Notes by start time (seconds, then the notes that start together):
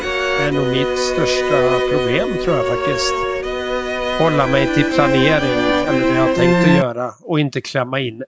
0.00 A#3 F#4 C#5 F#5
0.48 B3 B4 D#5
2.45 A#3 C#5
3.42 B3 B4 D#5
4.40 E4 G5
4.66 D4
4.90 C4 C5
5.37 B3 D4 D5
5.87 C4 E4 C5
6.35 F3 F4 A5
6.57 E4